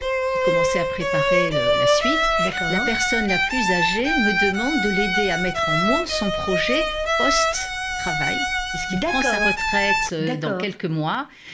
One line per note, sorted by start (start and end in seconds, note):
0.01 1.00 C5
1.00 1.50 C#5
1.51 2.00 D5
2.00 2.51 E5
2.52 3.28 F#5
3.28 3.49 G5
3.49 4.00 A5
4.04 4.53 G5
4.53 5.54 F#5
5.54 6.05 E5
6.08 7.06 D#5
7.06 7.53 E5
7.53 9.05 F#5
9.07 9.57 G#5
9.57 10.07 A5